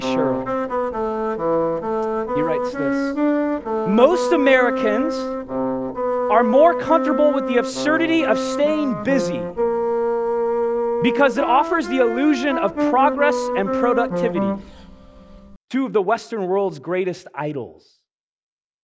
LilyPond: \new Staff \with { instrumentName = "bassoon" } { \time 4/4 \tempo 4 = 132 c4 c'8 b8 a4 e4 | a4 b4 cis'4 d'4 | a4 b4 c'2 | c4 b2 c'4~ |
c'4 c4 c'4 gis4 | f4 ais2.~ | ais4 e'4 f'4. e'8 | d'8 c'8 b4 c'4 f8 g8 | }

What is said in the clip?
Sherrill. He writes this Most Americans are more comfortable with the absurdity of staying busy because it offers the illusion of progress and productivity, two of the Western world's greatest idols.